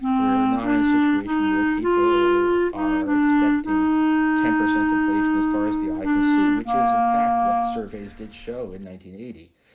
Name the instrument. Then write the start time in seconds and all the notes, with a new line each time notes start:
clarinet
0.00 C4
0.62 D4
1.24 D#4
1.81 F4
2.74 D#4
3.03 D4
3.62 D#4
6.01 D4
6.64 A#3